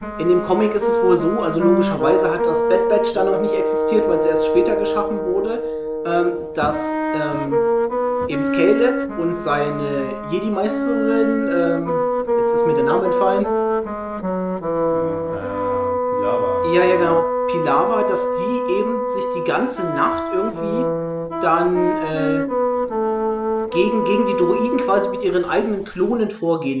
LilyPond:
\new Staff \with { instrumentName = "bassoon" } { \time 4/4 \tempo 4 = 76 gis4 ais8 gis8 g8 dis8 ais4 | dis1~ | dis8 dis'4 ais8 b8 cis'4 gis8~ | gis4. cis'4. b8 ais8~ |
ais8 b8 a8 gis8 fis8 e4 b8~ | b1~ | b4 e'4 e4 e'8 dis'8 | cis'8 b8 a4 b2 | }